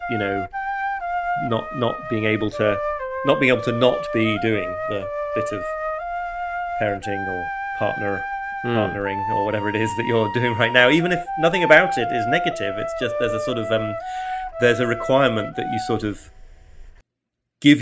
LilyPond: \new Staff \with { instrumentName = "flute" } { \time 4/4 \tempo 4 = 120 f''4 g''4 f''4 dis''4~ | dis''4 d''4 c''4 d''4~ | d''8 dis''16 f''16 dis''4 d''4 dis''4 | f''2 g''2~ |
g''2 a''4 ais''4~ | ais''2 f''8 g''8 a''8 g''8 | f''4 e''4 d''4 e''4 | fis''4 e''2 fis''4 | }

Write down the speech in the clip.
you know not not being able to not being able to not be doing the bit of parenting or partner mm. partnering or whatever it is that you're doing right now. Even if nothing about it is negative it's just there's a sort of um there's a requirement that you sort of give